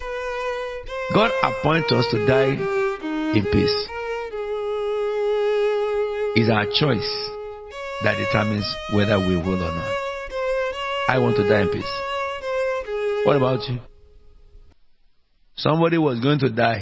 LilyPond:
\new Staff \with { instrumentName = "violin" } { \time 4/4 \tempo 4 = 140 b'2 c''2 | ais'4 gis'4 g'4 dis'4 | gis'4 ais'4 gis'2~ | gis'1~ |
gis'2 cis''2 | dis''2 cis''2 | c''4 cis''4 gis'4. cis''8~ | cis''4 c''4 gis'2 | }